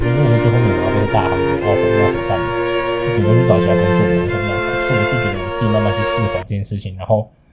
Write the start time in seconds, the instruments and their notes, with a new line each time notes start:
0.00 cello A#2, viola D4, violin F4 A#4
0.52 cello C3, viola D#4
1.04 cello C#3, viola F4, violin A#4
1.59 cello C3, violin A4 C5
2.12 cello A#2, violin A#4 C#5
3.20 cello F3, violin A4 C5
4.26 cello A3, violin C5 F5
5.34 cello A#3, violin A#4 C#5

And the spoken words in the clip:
就如果说最后面拿到这些大行的 offer，那怎么办呢？就顶多去找其他工作嘛，有什么办法？就是我自己觉得，我自己慢慢去释怀这件事情，然后